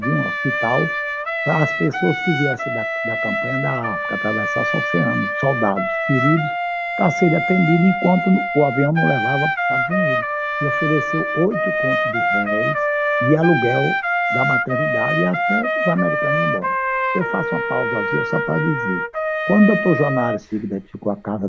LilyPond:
\new Staff \with { instrumentName = "trumpet" } { \time 4/4 \tempo 4 = 94 d''2 e''4 fis''4 | e''2 d''2~ | d''4 e''4 f''2~ | f''2 g''4 f''8 dis''8 |
d''2 dis''4 f''8 dis''8 | d''4 g''4 f''4 dis''4 | f''8 dis''8 d''4 c''4 ais'4~ | ais'2 dis''2 | }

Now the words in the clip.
de um hospital para as pessoas que viessem da, da campanha da África, atravessar o oceano, soldados feridos, para serem atendidos enquanto o avião não levava para os Estados Unidos. E ofereceu oito contos de réis de aluguel da maternidade até os americanos ir embora. Eu faço uma pausazinha só para dizer. Quando o doutor Jonário Sigo identificou a casa